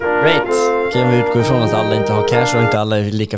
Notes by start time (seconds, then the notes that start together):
0.00 A#3 D4 F4 A#4
0.45 A3 C4 F5
0.91 A#3 D4 A#4
1.37 D#3 D#4 G5
1.63 F3 G#4
1.84 G3 A#4
2.09 G#3
2.30 A#3 D4 F5
2.54 G#4